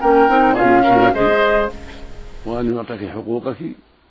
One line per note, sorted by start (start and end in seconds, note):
0.00 0.28 A#3
0.00 0.28 C#4
0.00 0.54 A#4
0.00 0.57 G5
0.28 0.56 C4
0.28 0.54 D#4
0.54 1.13 C#4
0.54 0.82 F4
0.54 0.82 G#4
0.54 1.13 F5
0.83 1.13 F#4
0.83 1.11 A#4
1.13 1.70 G#3
1.13 1.69 G#4
1.13 1.70 C5
1.13 1.70 D#5